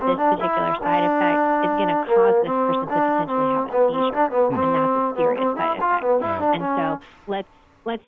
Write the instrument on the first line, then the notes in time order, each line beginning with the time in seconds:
trombone
0.00 C4
0.17 D4
0.39 E4
0.82 D4
2.07 A#3
2.45 C4
2.89 D4
3.26 C4
3.71 B3
3.92 C4
4.13 D4
4.30 B3
4.55 C4
5.15 B3
5.36 C4
5.55 E4
5.81 F4
6.01 B3
6.21 E4
6.39 D4
6.58 C#4